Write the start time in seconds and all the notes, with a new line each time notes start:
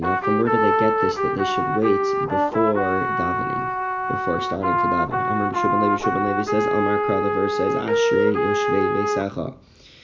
0.03 F#4
0.22 G4
0.46 A4
1.16 G4
1.38 F#4
1.82 G4
2.29 D4
2.54 E4
2.75 F#4
4.62 F4
5.11 F#4
5.53 F4
6.02 F#4
6.47 G#4
7.87 A#4
8.34 G#4